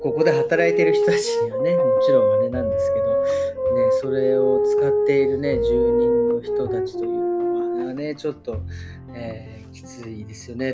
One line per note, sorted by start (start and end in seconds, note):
0.00 0.50 A#4
0.52 1.24 G#4
1.24 1.49 A#4
1.51 2.52 C5
2.53 3.54 C#5
3.55 4.02 C5
4.02 5.41 G#4
5.42 6.43 A#4
6.43 6.65 G#4
6.65 6.90 F#4
6.93 7.94 F4